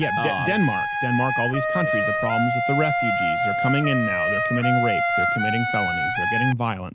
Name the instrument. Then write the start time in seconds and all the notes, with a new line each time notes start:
trumpet
0.00 G#5
1.53 D#5
2.29 F5
3.83 D#5
4.62 F5
5.38 F#5
6.15 G#5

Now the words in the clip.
Yeah, De- Oh, Denmark. Denmark, all these countries, the problems with the refugees. They're coming in now. They're committing rape. They're committing felonies. They're getting violent.